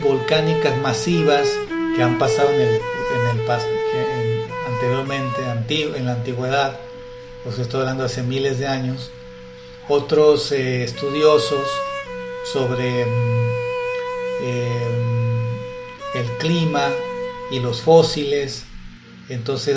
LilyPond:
\new Staff \with { instrumentName = "violin" } { \time 4/4 \tempo 4 = 107 a'2 gis'4 e'4 | a'4 b'4 a'2 | b'4 cis''4 b'2~ | b'1~ |
b'2.~ b'8 cis''8~ | cis''4. b'2~ b'8~ | b'1~ | b'8 cis''8 b'2. | }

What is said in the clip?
volcánicas masivas que han pasado en el, en el anteriormente, en la antigüedad, pues estoy hablando hace miles de años, otros eh, estudiosos sobre mm, em, el clima y los fósiles, entonces